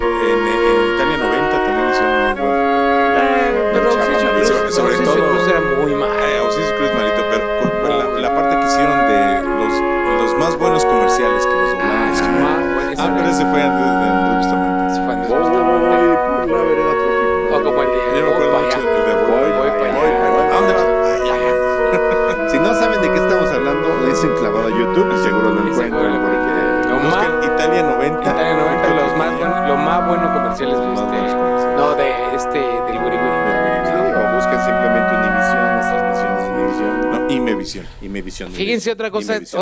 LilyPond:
<<
  \new Staff \with { instrumentName = "flute" } { \time 4/4 \tempo 4 = 51 cis''4 fis''4 f''4 dis''4 | cis''4 dis''2 f''4 | cis''4 fis''8 gis''4. fis''4~ | fis''4 dis''4 cis''4 dis''4 |
e''4 fis''8 e''8 dis''4 e''8 dis''8 | cis''2 b'2 | cis''2 b'2 | cis''8 dis''16 e''16 dis''4 cis''8 b'4. | }
  \new Staff \with { instrumentName = "oboe" } { \time 4/4 ais'4. c''8 cis''4 c''4 | cis''4 c''2 cis''4 | gis'4 cis''4. b'8 ais'4~ | ais'4 fis'4 cis''4 b'4~ |
b'4 cis''4 b'2~ | b'4 ais'4 fis'2 | gis'4 fis'8 e'8 dis'2 | gis'4 fis'2. | }
  \new Staff \with { instrumentName = "clarinet" } { \time 4/4 f'4 fis'4 gis'2~ | gis'1 | f'4 fis'4 f'4 cis'4~ | cis'4 b4 fis'2 |
gis'4 fis'2 e'8 fis'8 | gis'4 fis'8 e'8 dis'4 b4~ | b4 ais4 b2~ | b4. gis8 ais4 dis'4 | }
  \new Staff \with { instrumentName = "bassoon" } { \time 4/4 ais4 dis'4 cis'4 gis4 | f4 gis2 cis'4~ | cis'8 b8 ais8 b8 cis'4 fis4~ | fis4 b4 ais4 b4 |
ais8 gis8 ais4 b8 ais8 gis8 fis8 | e4 fis4 b,4 dis4 | e4 fis4 b,2 | e4 fis2 b,4 | }
>>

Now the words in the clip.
En, en Italia 90 también hicieron un muy buen papel. Eh, pero Auxilio. Cruz, Sobre- todo- Cruz era muy mal. Eh, Auxilio Cruz malito, pero con- la, la parte que hicieron de los, los más buenos comerciales que los doblaban. Ah, ma- bueno, ese ah, pero ese fue Andrés, Andrés Bustamante. ese fue Andrés Bustamante. Voy por la vereda tropical. O como el de Yo me Voy acuerdo mucho allá. el de Voy, Voy para allá. Voy pa' allá. ¿A dónde vas? allá. Si no saben de qué estamos hablando, dense un clavado a YouTube y seguro lo encuentran lo porque... Lo Busquen Italia 90. Italia 90, Víctor los más buenos, lo más bueno comerciales Los de más este- buenos comerciales. No, de este, del Wiri Wiri. Del Wiri Wiri. Sí, o busquen simplemente Univision, las transmisiones de Univision. No, Imevisión. Y Imevisión. Fíjense otra cosa, Imevisión.